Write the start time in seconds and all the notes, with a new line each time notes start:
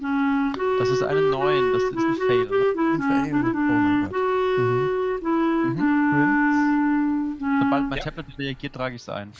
0.00 C#4
0.55 F#4
1.08 G4
1.37 F#4
1.93 E4
2.16 F#4
2.48 G4
2.74 E4
2.98 C#4
3.29 D4
3.42 E4
3.53 D4
4.10 F#4
5.21 E4
5.75 D4
7.37 C#4